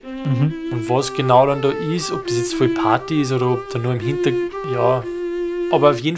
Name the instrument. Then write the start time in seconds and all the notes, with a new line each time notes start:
viola
0.03 C4
0.49 E4
0.98 G4
1.47 A4
2.00 G4
2.24 F4
2.49 E4
2.98 G4
4.00 F4
4.51 G4
5.02 F4